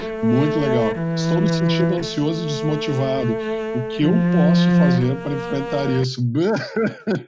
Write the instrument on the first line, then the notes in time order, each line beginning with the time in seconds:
cello
0.00 A3
0.95 E3
2.00 A3
4.01 F3
5.01 A#3